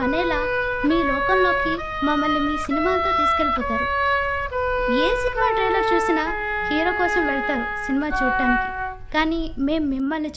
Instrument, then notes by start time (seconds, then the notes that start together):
oboe
0.00 B4
0.88 C#5
1.77 D#5
2.69 E5
3.59 C#5
4.51 B4
5.36 A4
6.24 G#4
8.09 F#4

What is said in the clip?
అనేలా మీ లోకంలోకి మమ్మల్ని మీ సినిమాలతో తీసుకెళ్ళిపోతారు. ఏ సినిమా ట్రైలర్ చూసినా హీరో కోసం వెళ్తారు సినిమా చూడటానికి. కానీ మేము మిమ్మల్ని